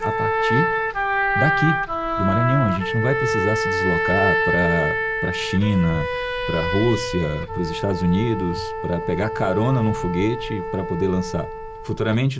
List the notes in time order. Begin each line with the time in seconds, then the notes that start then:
0.00 A4
0.94 G4
1.87 E4
2.79 A4
5.61 B4
7.47 A4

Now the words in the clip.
a partir daqui, do Maranhão. A gente não vai precisar se deslocar para a China, para a Rússia, para os Estados Unidos, para pegar carona num foguete para poder lançar. Futuramente